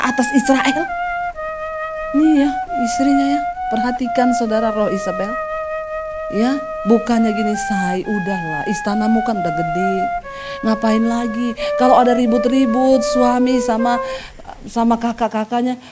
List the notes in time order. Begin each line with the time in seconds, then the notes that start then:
0.01 G#5
0.43 G5
0.88 F5
1.34 D#5
2.22 F#5
2.35 G#5
2.43 F#5
2.66 F5
3.53 F#5
4.03 F5
4.44 D#5
7.10 F5
7.52 G5
8.03 G#5
8.87 F#5
9.32 F5
10.22 C#5
11.57 D5
11.98 E5
12.24 D5
12.45 C#5
12.90 D5
13.32 B4
13.77 C5